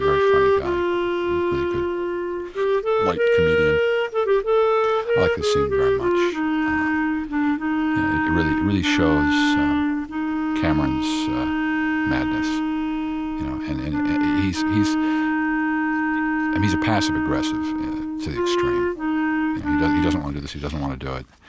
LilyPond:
\new Staff \with { instrumentName = "clarinet" } { \time 4/4 \tempo 4 = 95 g'4 f'2. | g'8 a'8 ais'4. a'16 g'16 a'4 | ais'8 gis'8 g'8 f'8 dis'4. d'8 | dis'2 d'2 |
dis'1~ | dis'2 d'4 dis'4~ | dis'1~ | dis'4 f'4 dis'4 d'4 | }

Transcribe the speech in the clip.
very funny guy, really good light comedian. I like this scene very much. Um, you know, it, it really it really shows um, Cameron's uh, madness. You know, and, and uh, he's he's. I mean he's a passive aggressive uh, to the extreme. You know, he does he doesn't want to do this. He doesn't want to do it.